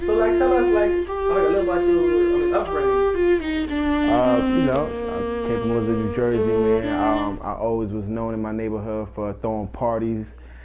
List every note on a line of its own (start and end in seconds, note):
0.00 1.05 F4
1.07 1.57 G4
1.57 2.62 F4
2.66 3.14 G4
3.14 3.40 F4
3.40 3.66 D#4
3.69 4.22 D4
4.22 4.73 C4
4.73 6.31 A#3
6.33 6.83 A3
6.83 7.35 D4